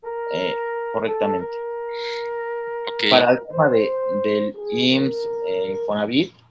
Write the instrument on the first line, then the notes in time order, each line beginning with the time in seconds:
horn
0.02 A#4
1.07 A4
1.40 A#4
3.49 C5
4.54 G#4
4.90 A#4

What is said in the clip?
eh, correctamente. Para el tema de, del IMSS, eh, Infonavit,